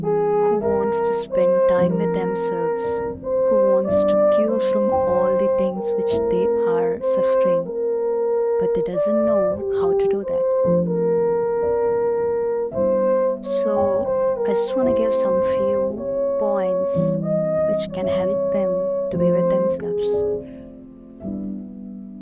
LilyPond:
\new Staff \with { instrumentName = "horn" } { \time 4/4 \tempo 4 = 94 gis'4 ais'4 c''4 ais'4~ | ais'4 c''4 d''4 c''4~ | c''4 ais'2 c''4 | ais'2 d''4 g'4 |
c''4 ais'2. | c''4 cis''4 c''8 ais'8 c''4~ | c''4 cis''2 dis''4 | cis''2 c''4 gis'4 | }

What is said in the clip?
who wants to spend time with themselves who wants to cure from all the things which they are suffering. But they doesn't know how to do that. So i just want to give some few points which can help them to be with themselves.